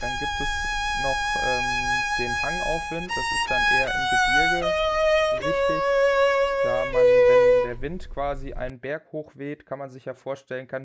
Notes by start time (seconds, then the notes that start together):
0.00 G#5
3.08 A#5
3.47 G#5
3.87 F#5
4.61 D#5
5.41 C#5
6.92 B4